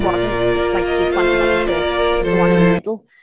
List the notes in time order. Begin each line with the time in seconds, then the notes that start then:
0.00 A#2 F4 A#4 D5
0.55 A#3
0.85 D#5
1.11 A3 C5 F5
1.66 A#3 A#4 D5
2.23 F3 A4 C5
2.55 E4